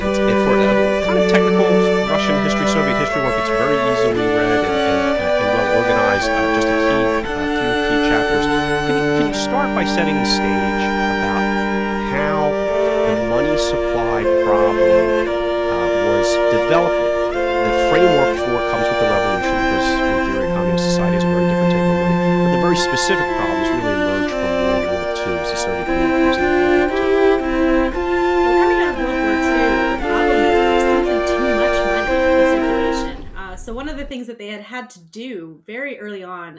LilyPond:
<<
  \new Staff \with { instrumentName = "violin" } { \time 4/4 \tempo 4 = 58 d''2 e''2 | fis''4 g''2 fis''4~ | fis''4 g''2~ g''8. d''16~ | d''4.~ d''16 c''4 d''4~ d''16~ |
d''8. f''4 g''2 a''16~ | a''1 | g''2. a''4 | g''4 f''4 g''2 | }
  \new Staff \with { instrumentName = "violin" } { \time 4/4 b'4 d''2 cis''4 | d''2 cis''4 a'4~ | a'4 ais'2.~ | ais'4.~ ais'16 c''4 ais'4~ ais'16~ |
ais'8. c''4 d''4 c''4~ c''16~ | c''2. d''4~ | d''4 c''2.~ | c''8 ais'8 a'4 d''4 c''8 ais'8 | }
  \new Staff \with { instrumentName = "viola" } { \time 4/4 g'4 a'4 b'4 a'4~ | a'4 b'4 e'4 d'4~ | d'2.~ d'8. g'16~ | g'8. f'2.~ f'16~ |
f'2~ f'8. e'4 f'16~ | f'1~ | f'4 e'8 f'8 g'8 e'8 f'4 | e'4 f'2 e'4 | }
  \new Staff \with { instrumentName = "cello" } { \time 4/4 g4 fis4 g4 a4 | d'8 cis'8 b4 a4 d'4 | d4 g2.~ | g16 a8 ais4 a4 ais4~ ais16~ |
ais8. a4 ais4 c'4 f16~ | f2 f'8 e'8 d'8 c'8 | ais4 c'8 d'8 e'8 c'8 f'4 | c'4 d'8 c'8 ais4 c'4 | }
>>